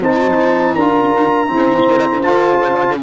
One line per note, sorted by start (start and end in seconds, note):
0.00 0.74 C4
0.00 0.78 D#4
0.00 0.75 C5
0.00 0.75 A5
0.75 1.49 D4
0.75 1.46 F4
0.75 1.48 A#4
0.75 2.22 A#5
1.46 2.20 C4
1.46 2.22 E4
1.46 2.96 C5
2.22 2.96 F4
2.22 2.96 A5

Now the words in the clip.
bien, Luis, Luis, quisiera que yo, ¿verdad? Que